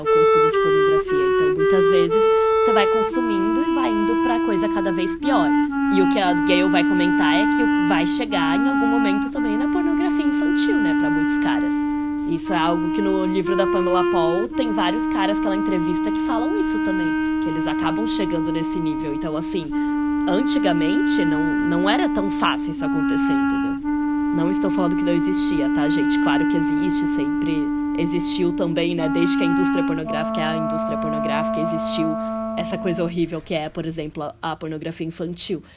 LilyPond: \new Staff \with { instrumentName = "clarinet" } { \time 4/4 \tempo 4 = 58 a'8 g'8 fis'8 g'8 a'4 e'4~ | e'4 d'8 cis'8 d'2 | cis'4 d'2. | dis'4 f'4 dis'2~ |
dis'2. d'4~ | d'2 cis'4 d'4~ | d'1 | cis'4 a2. | }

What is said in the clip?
O consumo de pornografia. Então, muitas vezes, você vai consumindo e vai indo pra coisa cada vez pior. E o que a Gayle vai comentar é que vai chegar em algum momento também na pornografia infantil, né? Para muitos caras. Isso é algo que no livro da Pamela Paul tem vários caras que ela entrevista que falam isso também. Que eles acabam chegando nesse nível. Então, assim, antigamente não, não era tão fácil isso acontecer, entendeu? Não estou falando que não existia, tá, gente? Claro que existe, sempre existiu também, né? Desde que a indústria pornográfica é a indústria pornográfica, existiu essa coisa horrível que é, por exemplo, a pornografia infantil.